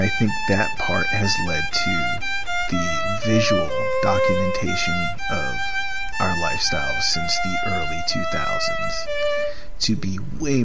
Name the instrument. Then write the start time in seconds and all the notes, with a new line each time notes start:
violin
0.00 G5
0.27 A5
0.76 G5
1.23 A5
1.46 G5
1.71 F5
2.20 G5
2.46 F5
2.71 E5
3.21 D5
3.68 C5
4.65 F5
5.18 G5
6.12 A5
6.63 G5
7.12 F5
8.09 E5
9.06 D5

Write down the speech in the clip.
I think that part has led to the visual documentation of our lifestyles since the early 2000s to be way